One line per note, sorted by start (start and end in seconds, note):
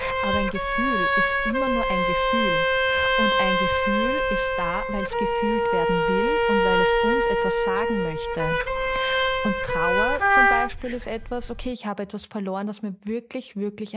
0.00 0.51 C5
0.54 1.53 C#5
1.53 5.09 C5
5.10 8.38 A#4
8.38 8.63 B4
8.65 9.67 C5
9.67 10.18 B4
10.19 10.70 G4